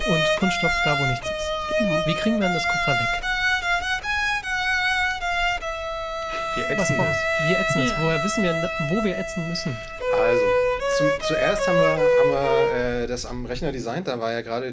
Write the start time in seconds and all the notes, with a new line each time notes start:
0.00 D#5
0.40 F5
1.22 D#5
2.40 F5
3.22 F#5
3.62 F5
3.80 F#5
4.03 G#5
4.42 F#5
5.20 F5
5.60 E5
10.00 B4
10.79 C#5
11.20 D#5
11.58 C#5
11.96 B4
12.42 A#4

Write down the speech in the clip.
Und Kunststoff da, wo nichts ist. Genau. Wie kriegen wir denn das Kupfer weg? Wir Was ätzen brauchen das. wir? ätzen es. Ja. Woher wissen wir, wo wir ätzen müssen? Also, zum, zuerst haben wir, haben wir äh, das am Rechner designt, da war ja gerade